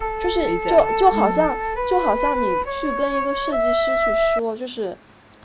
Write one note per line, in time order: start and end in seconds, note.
0.00 1.75 A4
1.75 2.64 B4
2.65 3.51 C#5
3.51 4.39 E5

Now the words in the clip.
就是就就好嗯像、就好像你去跟一个设计师去说，就是